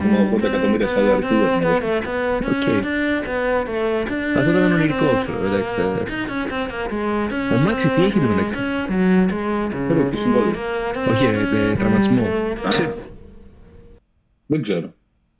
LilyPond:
\new Staff \with { instrumentName = "cello" } { \time 4/4 \tempo 4 = 148 g4 c'4 b4 c'4 | b8 a8 b4 cis'4 d'4 | b4 a4 d'2 | c'4 ais2 dis'8 cis'8 |
c'8 ais8 gis4 cis'4 c'4 | gis4 cis'4 fis4 gis4 | cis4 gis4 ais4 c'4 | cis'4 g4 a4 ais4 | }